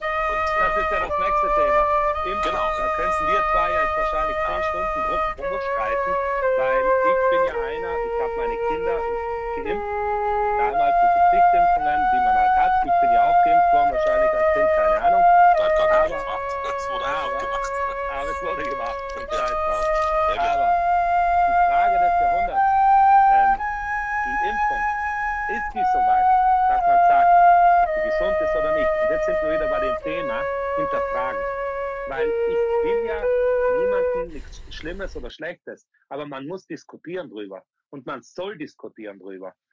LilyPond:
\new Staff \with { instrumentName = "flute" } { \time 4/4 \tempo 4 = 56 dis''4 d''4 dis''2~ | dis''4 cis''4 c''4 ais'4~ | ais'4 gis'4 f''4 fis''4 | f''4 dis''4 f''8 dis''8 cis''4~ |
cis''2 dis''4 f''4~ | f''4 g''4 gis''2 | fis''4 f''4 dis''2 | cis''2 ais'4 b'4 | }